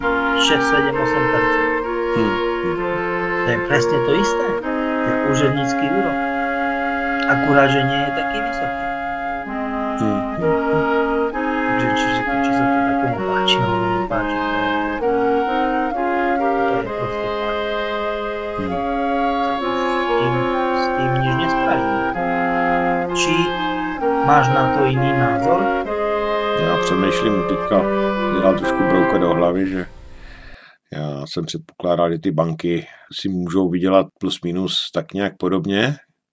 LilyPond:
<<
  \new Staff \with { instrumentName = "flute" } { \time 4/4 \tempo 4 = 65 ais'4 c''4 cis''4 c''4 | cis''4 dis''4 f''2~ | f''2~ f''16 dis''4.~ dis''16~ | dis''16 gis''4 f''4 ais''4 gis''8.~ |
gis''16 fis''4 f''4 dis''4.~ dis''16~ | dis''16 f''4 gis''4 g''4.~ g''16 | f''4 gis''4 g''4 f''4 | dis''4 d''2 c''4 | }
  \new Staff \with { instrumentName = "oboe" } { \time 4/4 f'8 g'8 a'4 ais'4 a'4 | ais'4 gis'2.~ | gis'2.~ gis'16 ais'8.~ | ais'16 gis'2 ais'4 c''8.~ |
c''16 ais'4 gis'8 ais'8 c''4.~ c''16~ | c''16 cis''2~ cis''8. c''8 ais'8 | gis'4 c''4 ais'4 gis'8 ais'8 | c''2 b'4 g'4 | }
  \new Staff \with { instrumentName = "clarinet" } { \time 4/4 cis'4 dis'4 f'2~ | f'4 dis'4 cis'2~ | cis'2~ cis'16 c'4 cis'8.~ | cis'16 dis'4 cis'4 fis'8 f'8 dis'8.~ |
dis'16 cis'8 dis'8 f'8 g'8 gis'4.~ gis'16~ | gis'4~ gis'16 f'4.~ f'16 e'4 | c'4 f'8 dis'8 cis'8 dis'8 f'8 fis'8 | gis'2 g'8 f'8 e'4 | }
  \new Staff \with { instrumentName = "bassoon" } { \time 4/4 ais2. f4 | ais4 c'4 cis'2~ | cis'16 cis2 gis4 ais8.~ | ais16 c'4 cis'4 fis4 gis8.~ |
gis16 ais8 c'8 cis'4 gis4.~ gis16~ | gis16 cis'4 c'8 ais16 c'4 c4 | f2 ais8 c'8 cis'4 | gis4 f4 g4 c4 | }
>>